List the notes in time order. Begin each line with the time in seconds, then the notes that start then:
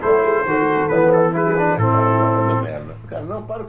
0.00 A3 E4 A4 C5
0.22 G#4
0.44 D#3 F#4 A4
0.88 E3 B3 B4
1.12 A4
1.32 E4 G#4 B4
1.57 D4
1.77 A2 C4 E4 A4